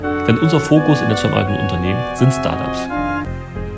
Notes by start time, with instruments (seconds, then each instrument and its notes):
0.00 tuba D4, trombone F#4, clarinet A4, trumpet F#5
0.39 tuba C#4
0.74 tuba B3, clarinet D5, trumpet G#5
1.12 trumpet F#5
1.44 clarinet C#5, trumpet G#5
1.83 clarinet D5
2.17 tuba C4, clarinet E5
2.51 clarinet D#5
2.88 tuba D4, trombone F4, clarinet F5